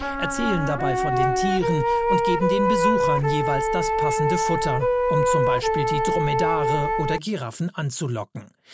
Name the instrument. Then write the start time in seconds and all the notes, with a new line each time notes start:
flute
0.00 C#4
0.78 F#4
1.61 A#4
2.40 B4
3.22 A4
4.80 B4
5.61 A4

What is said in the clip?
erzählen dabei von den Tieren und geben den Besuchern jeweils das passende Futter, um zum Beispiel die Dromedare oder Giraffen anzulocken.